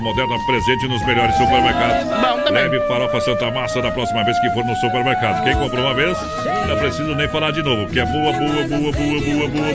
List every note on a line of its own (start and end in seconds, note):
0.00 0.85 A#5
0.87 1.15 G#5
1.15 1.72 G5
1.72 2.01 F5
2.02 2.28 D#5
2.28 3.41 D5
3.41 3.97 D#5
4.00 4.55 F5
4.55 5.65 F#5
5.65 7.92 D#5
7.95 8.51 F#5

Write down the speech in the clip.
moderna, presente nos melhores supermercados. Bom também. Leve farofa Santa Massa da próxima vez que for no supermercado. Quem comprou uma vez, não preciso nem falar de novo, que é boa, boa, boa, boa, boa, boa,